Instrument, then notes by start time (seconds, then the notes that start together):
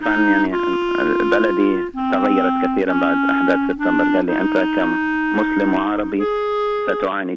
clarinet
0.01 D#4
0.49 F4
1.93 C4
2.83 C#4
3.76 D4
4.25 D#4
6.16 G#4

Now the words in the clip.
سان يعني بلدي تغيرت كثيرا بعد أحداث سبتمبر. قال لي أنت كمسلم وعربي ستعاني